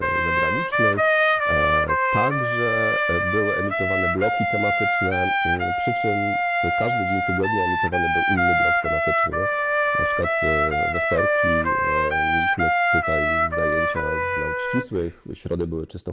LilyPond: \new Staff \with { instrumentName = "trumpet" } { \time 4/4 \tempo 4 = 129 c''4. d''8 dis''4 d''4 | c''4 d''2. | e''4 f''2 g''4 | f''1 |
a''4 g''4 f''4 e''4 | d''2 e''4 f''8 e''8 | d''4 c''4 g''4 f''4 | e''4 d''4 b'2 | }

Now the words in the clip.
zagranicznych. Także były emitowane bloki tematyczne, przy czym w każdy dzień tygodnia emitowany był inny blok tematyczny. Na przykład e, we wtorki e, mieliśmy tutaj zajęcia z nauk ścisłych, środy były czysto